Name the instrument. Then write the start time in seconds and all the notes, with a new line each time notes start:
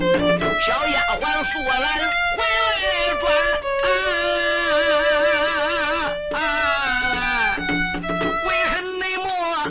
violin
0.00 C5
0.19 D5
0.39 E5
0.79 F5
1.21 G5
1.98 F5
2.37 E5
2.81 D5
3.61 C#5
4.02 D5
6.40 E5
6.80 F#5
7.20 G5
7.58 F#5
8.02 E5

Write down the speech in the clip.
小丫鬟素兰回来转，为什么